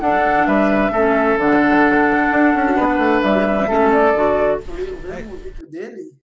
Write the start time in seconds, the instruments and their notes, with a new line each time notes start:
0.00 bassoon D4, clarinet D4, oboe A4, flute F#5
0.46 bassoon G3, oboe B4, flute E5
0.90 bassoon A3, clarinet C#4, oboe A4
1.37 bassoon D3, clarinet D4, flute F#5
2.31 bassoon D4
2.54 bassoon C#4
2.76 bassoon B3, oboe B4
2.98 bassoon A3
3.22 bassoon G3, flute E5
3.66 bassoon A3, clarinet C#4, oboe A4
3.91 flute D5
4.14 bassoon D3, clarinet F#4